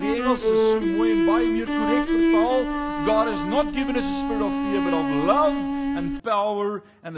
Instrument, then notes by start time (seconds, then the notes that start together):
viola
0.00 C#4
0.17 B3
0.42 A3
0.81 E4
1.67 D4
2.06 E4
2.49 D4
3.73 C#4